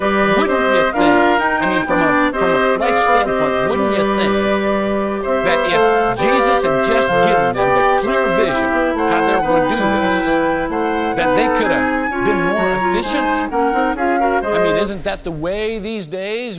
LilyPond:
<<
  \new Staff \with { instrumentName = "flute" } { \time 4/4 \tempo 4 = 129 d''4 dis''4 f''4 g''4~ | g''4 dis''4 f''4 dis''4 | d''2.~ d''16 e''8.~ | e''16 f''4 g''8 f''8 e''4 f''8.~ |
f''16 g''4 e''2 fis''8.~ | fis''8. g''2~ g''16 fis''4~ | fis''4 gis''2 ais''4 | gis''4 fis''4 f''4 dis''4 | }
  \new Staff \with { instrumentName = "oboe" } { \time 4/4 b'4 c''4 ais'4. c''8 | d''4 c''4 d''4 c''4 | b'2.~ b'16 c''8.~ | c''4~ c''16 d''4 c''4.~ c''16~ |
c''16 d''4 c''4 g'4 c''8.~ | c''16 b'2~ b'8. c''4 | b'8 a'8 gis'4 cis''2 | c''4 ais'4 gis'8 ais'8 c''4 | }
  \new Staff \with { instrumentName = "clarinet" } { \time 4/4 g'2 f'4 dis'4 | d'4 g'4 gis'4 g'4~ | g'1~ | g'16 a'4 g'2 a'8.~ |
a'16 g'4.~ g'16 fis'16 e'4.~ e'16~ | e'16 dis'8. e'2. | dis'2 f'4 fis'8 f'8 | dis'4 cis'8 dis'8 f'8 fis'8 gis'4 | }
  \new Staff \with { instrumentName = "bassoon" } { \time 4/4 g4 c'4 d'4 dis'4 | b4 c'4. b8 c'4 | g2.~ g16 c'8 b16~ | b16 a4 b4 c'4 f8.~ |
f16 b4 c'4. b8 a8.~ | a16 b8. g8 fis8 e4 a4 | b4 c'4 cis'4 fis4 | gis4 ais8 c'8 cis'4 gis4 | }
>>